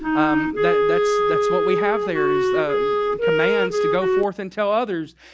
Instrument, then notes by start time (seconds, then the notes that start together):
clarinet
0.00 D#4
0.53 G#4
2.11 F#4
2.65 G#4
3.18 A#4
3.70 G#4
3.98 F#4